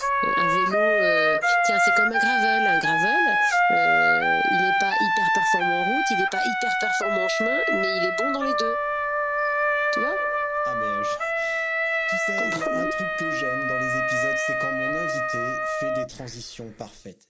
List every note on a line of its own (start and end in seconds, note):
0.00 0.70 C#5
0.71 1.40 D#5
1.41 2.11 F5
2.13 2.82 G5
2.82 3.51 G#5
3.51 4.21 F5
4.21 4.91 G5
4.91 5.60 A5
5.60 6.29 G5
6.32 7.01 F#5
7.01 8.40 E5
8.40 11.19 D5
11.19 12.59 E5
12.60 16.09 D#5